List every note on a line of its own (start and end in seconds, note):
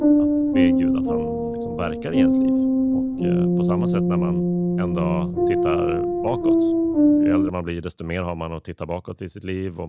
0.00 0.53 D4
0.53 1.05 C4
1.05 2.12 A#3
2.12 3.19 C4
3.19 5.33 F3
5.36 6.41 F4
6.41 6.94 E4
6.94 7.47 D4